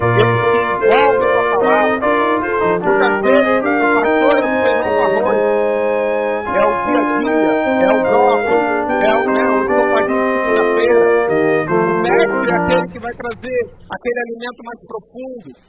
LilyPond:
<<
  \new Staff \with { instrumentName = "trumpet" } { \time 4/4 \tempo 4 = 149 d''2 c''4 d''4 | dis''4 d''4 c''4 ais'4 | dis''4 f''4 g''4 gis''4 | ais''4 gis''2.~ |
gis''2 g''2 | f''2 g''4 c''4 | d''4 dis''2 d''4 | dis''4 c''4 ais'2 | }
  \new Staff \with { instrumentName = "horn" } { \time 4/4 ais'2 c''4. ais'8~ | ais'8 a'8 ais'4 a'4 g'4~ | g'8 c''8 ais'2 c''4 | cis''4 c''2. |
cis''4 b'8 ais'4. c''4~ | c''4 ais'8 gis'8 g'2~ | g'2 f'2 | g'4 f'4. e'8 f'4 | }
  \new Staff \with { instrumentName = "trombone" } { \time 4/4 f'1 | dis'4 f'4. dis'8 d'4 | c'8 gis'8 g'8 f'8 dis'2~ | dis'1 |
f'2 dis'2~ | dis'4 d'2 dis'4 | d'4 c'2 ais4~ | ais4 a4 ais8 c'8 d'4 | }
  \new Staff \with { instrumentName = "tuba" } { \time 4/4 ais,4 ais4 a4 ais4 | c'4 d'8 dis'8 f'8 f8 g4 | c'4 d'4 dis'8 d'8 c'8 ais8 | gis8 g8 gis2. |
cis'4 d'4 dis'4 c'4 | gis4 ais4 b4 c'4 | b4 c'4 a4 ais4 | dis4 f4 g4 f4 | }
>>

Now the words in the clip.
Ele se envolve com a palavra. Muitas vezes o pastor é do feijão com arroz. É o dia a dia, é o brócolis, é o, né, o ensopadinho de segunda-feira. O mestre é aquele que vai trazer aquele alimento mais profundo.